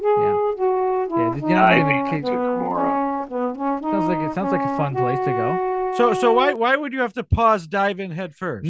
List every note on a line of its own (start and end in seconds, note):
0.00 0.54 G#4
0.54 1.07 F#4
1.07 1.34 E4
1.39 1.63 D#4
1.63 2.18 C#4
2.19 2.71 B3
2.71 3.26 C#4
3.28 3.55 B3
3.55 3.80 C#4
3.80 4.34 D#4
4.36 4.90 C#4
4.90 6.54 F#4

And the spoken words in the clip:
Yeah. Yeah. this- You're not gonna keep, into Gomorrah. sounds like it sounds like a fun place to go. So so why why would you have to pause dive in head first?